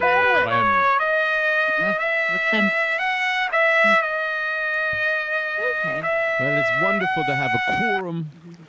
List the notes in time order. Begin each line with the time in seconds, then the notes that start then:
0.00 B4
0.49 C#5
0.99 D#5
1.99 E5
2.99 F#5
3.51 E5
4.02 D#5
6.02 E5
7.00 F#5